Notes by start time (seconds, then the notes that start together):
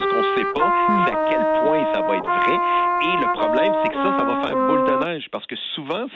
0.00 G4
0.59 F4
1.11 D#4
2.27 F4
3.37 D#4
3.93 C#4
4.50 C4